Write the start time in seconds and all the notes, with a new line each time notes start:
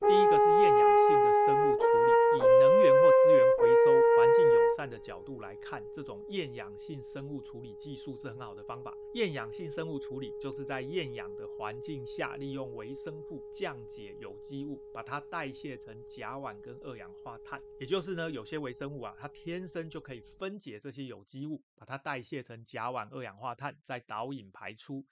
0.02 G#4
1.79 A#4
2.41 C5
3.59 A#4
4.79 G#4